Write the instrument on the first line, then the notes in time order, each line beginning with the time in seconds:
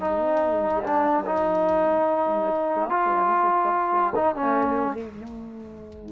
trombone
0.00 D#4
0.83 D4
1.25 D#4
2.89 F4
4.15 D#4
4.35 C#4